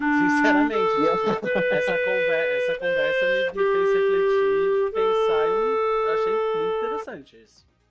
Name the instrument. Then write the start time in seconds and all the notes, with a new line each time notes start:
clarinet
0.00 D4
0.70 A4
1.43 B4
2.79 C5
3.55 G4
4.92 A4